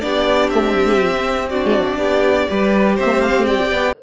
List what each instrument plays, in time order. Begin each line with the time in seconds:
0.00 cello B3, viola D4, violin G4 D5
0.50 cello C4, violin E5
0.98 viola C4
1.49 viola D4, violin F#4 D5
1.97 cello B3, violin G4
2.48 cello G3, viola G4, violin B4
2.95 cello C4, violin C5 E5
3.21 violin F5
3.45 violin D5 G5
3.71 cello B3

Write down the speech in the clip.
como si eh, como si